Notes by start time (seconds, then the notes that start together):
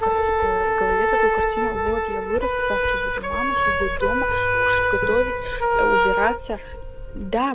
0.00 A4
2.40 B4
3.22 C#5
4.00 B4
5.60 A#4